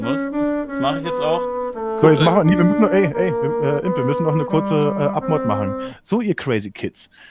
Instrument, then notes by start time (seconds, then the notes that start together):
bassoon
0.00 C#4
0.31 D4
0.66 C#4
1.02 B3
1.73 A3
2.42 D4
3.12 A#3
3.82 B3
4.48 G3
5.20 C4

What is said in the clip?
muss. Das mache ich jetzt auch. So, jetzt machen wir, nee, wir müssen noch, ey, ey, wir, äh, Imp, wir müssen noch eine kurze äh, Abmod machen. So, ihr Crazy Kids,